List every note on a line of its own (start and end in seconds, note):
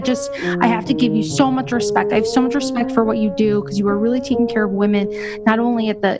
0.01 0.41 C#4
0.41 0.84 F3
0.85 1.29 D#3
1.29 1.73 C#3
1.73 2.16 G#3
2.17 2.57 A#3
2.57 3.01 C4
3.03 3.43 C#4
3.43 3.86 C#3
3.87 4.30 C#4
4.31 4.73 A#3
4.73 6.03 G#3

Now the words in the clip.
just I have to give you so much respect. I have so much respect for what you do because you are really taking care of women not only at the,